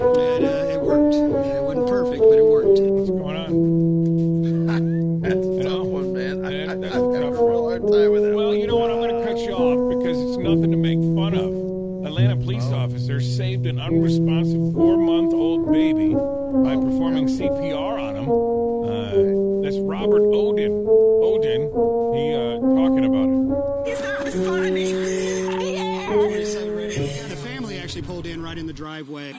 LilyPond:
\new Staff \with { instrumentName = "tuba" } { \time 4/4 \tempo 4 = 69 b8 cis'8 d'8 cis'8 b8 a8 g8 fis8 | e2 fis2 | b8 ais8 gis4 ais4 b4 | e4 fis4 b,2 |
e4 e'4 dis'8 cis'8 c'4 | cis'4 ais4 g4 gis4 | a4 ais4 c'4 cis'4 | fis2 gis4 cis4 | }